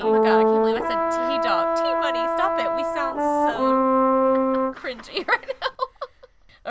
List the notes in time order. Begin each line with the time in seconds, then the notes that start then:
0.00 A3
0.80 E4
3.14 D4
3.56 C4